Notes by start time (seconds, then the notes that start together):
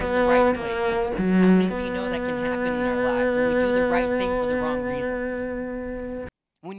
0.00 B3
0.55 A#3
1.18 F#3
1.69 B3